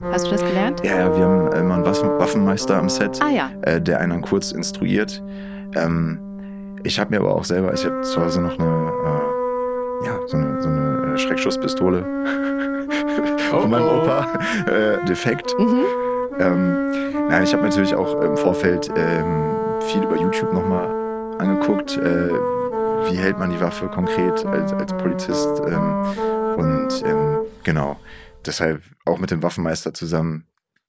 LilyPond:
\new Staff \with { instrumentName = "bassoon" } { \time 4/4 \tempo 4 = 70 f4 dis4 d4 c4 | g1~ | g4 c'4 b2 | c'2 cis'4 d'4 |
e'4 f'4 b4 cis'4 | d'4 d4 a2~ | a4 d'8 cis'8 b8 a8 gis4 | a8 g8 fis8 d8 g8 a8 c'8 a8 | }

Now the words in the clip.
Hast du das gelernt? Ja, ja, wir haben immer einen Waffen Waffenmeister am Set, Ah ja. äh, der einen dann kurz instruiert. Ähm, ich habe mir aber auch selber, ich habe zu Hause noch eine, äh, ja, so eine, so eine äh, Schreckschusspistole Oh, von meinem oh. Opa, äh, defekt. Mhm. Ähm, nein, ich habe natürlich auch im Vorfeld ähm, viel über YouTube nochmal angeguckt, äh, wie hält man die Waffe konkret als, als Polizist. Ähm, und ähm, genau, deshalb auch mit dem Waffenmeister zusammen